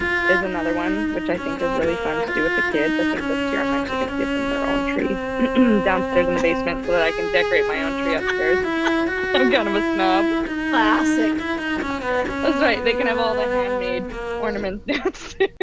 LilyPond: \new Staff \with { instrumentName = "cello" } { \time 4/4 \tempo 4 = 132 f'4 dis'2 cis'8 c'8 | ais4 f'4 dis'4 cis'4~ | cis'8 c'8 cis'2 c'4~ | c'2. gis'4~ |
gis'4 cis'4 fis'4 e'4 | fis'4 e'2 dis'4~ | dis'4 e'8 dis'8 cis'8 b8 cis'4 | b2. ais4 | }